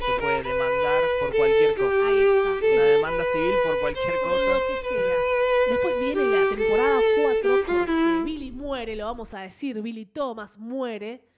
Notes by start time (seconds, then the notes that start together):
0.00 B4
0.19 A#4
0.43 B4
1.32 A4
1.77 G4
2.61 A4
3.05 B4
3.94 C5
4.82 B4
6.13 G4
6.58 A4
7.42 G4
7.67 F4
7.87 E4